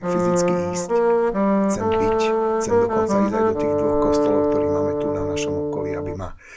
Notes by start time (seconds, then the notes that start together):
0.02 F3
0.88 A#3
1.33 G3
1.79 A3
2.68 A#3
2.87 A3
3.07 G3
3.30 A3
3.53 D3